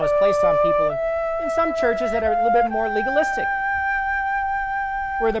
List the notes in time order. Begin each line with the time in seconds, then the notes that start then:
0.00 D5
0.89 E5
2.24 F5
2.69 G5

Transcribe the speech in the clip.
was placed on people in, in some churches that are a little bit more legalistic where the